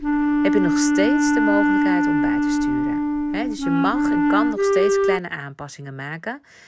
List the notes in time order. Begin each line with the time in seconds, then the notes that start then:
0.00 D4
3.58 C#4
3.90 D4
4.54 G4